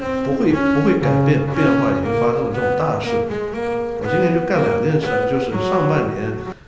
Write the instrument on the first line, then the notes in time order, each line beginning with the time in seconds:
double bass
0.00 C4
0.53 C#4
1.02 C#3
1.54 C#4
2.03 A#3
2.53 B3
3.03 A#3
3.29 G#3
3.53 A#3
4.04 B3
4.52 A#3
5.05 B3
5.51 F#3